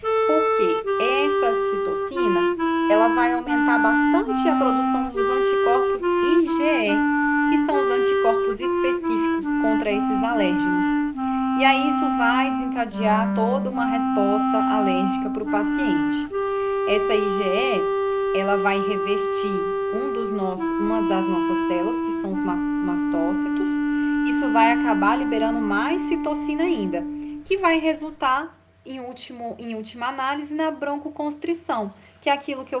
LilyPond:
\new Staff \with { instrumentName = "clarinet" } { \time 4/4 \tempo 4 = 70 a'4 g'4. f'8 e'4 | d'4 c'4 g'4 f'8 e'8 | d'4 g'4 f'8 e'8 d'8 c'8 | d'4 c'2 g4 |
c'2 d'4 g'4~ | g'1 | e'2 d'2~ | d'1 | }